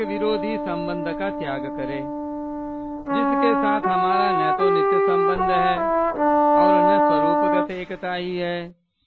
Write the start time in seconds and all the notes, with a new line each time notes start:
0.00 D4
3.06 C#4
3.82 F#4
4.58 G4
5.37 F#4
5.76 E4
6.15 D4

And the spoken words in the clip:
विरोधी संबंध का त्याग करे। जिसके साथ हमारा न तो नित्य संबंध है और न स्वरूपगत एकता ही है।